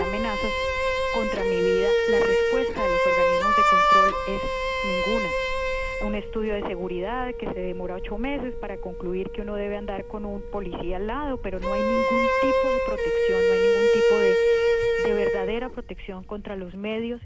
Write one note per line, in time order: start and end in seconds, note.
0.00 1.36 C5
1.38 2.75 A#4
2.76 3.41 C5
3.41 4.09 D5
4.11 6.15 C5
6.15 11.61 A#4
11.62 12.97 C5
12.97 15.69 A#4